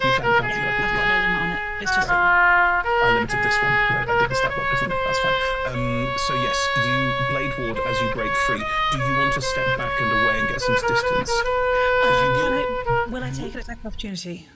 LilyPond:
\new Staff \with { instrumentName = "oboe" } { \time 4/4 \tempo 4 = 147 c''8 ais'8 gis'2.~ | gis'8 fis'8 f'2 ais'4 | gis'2 ais'8 c''8 cis''4 | c''2 cis''2~ |
cis''2. c''4 | cis''4 dis''4 cis''4 c''4 | cis''2 b'8 ais'8 b'8 ais'8 | b'2.~ b'8 ais'8 | }